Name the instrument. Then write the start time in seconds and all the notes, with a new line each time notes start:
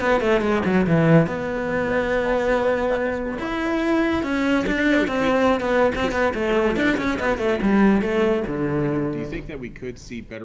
cello
0.00 B3
0.20 A3
0.41 G#3
0.65 F#3
0.86 E3
1.26 B3
3.38 E4
4.23 C#4
4.66 D4
5.07 C4
5.60 B3
5.95 C4
6.12 B3
6.34 A3
6.76 D4
6.97 C#4
7.19 B3
7.38 A3
7.62 G3
8.01 A3
8.47 D3